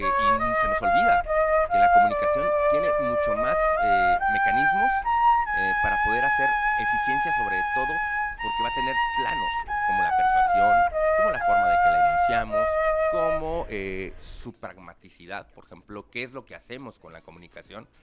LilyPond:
\new Staff \with { instrumentName = "flute" } { \time 4/4 \tempo 4 = 143 cis''4 dis''4 f''4 dis''4 | f''4 d''2. | dis''4 f''4 g''2 | ais''4 gis''2.~ |
gis''1 | ais''2. gis''4 | fis''4 f''4 dis''4 gis''16 f''8.~ | f''4.~ f''16 dis''2~ dis''16 | }